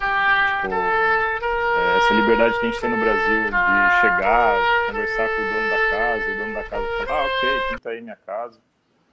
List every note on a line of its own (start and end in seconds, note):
0.00 0.68 G4
0.71 1.41 A4
1.41 2.81 A#4
2.81 3.51 A4
3.51 4.22 F4
4.23 4.92 A#4
4.92 6.69 A4
6.72 7.06 A#4
7.06 7.76 C5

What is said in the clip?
Tipo, é, essa liberdade que a gente tem no Brasil de chegar, conversar com o dono da casa, e o dono da casa falar, ah, ok, pinta aí minha casa.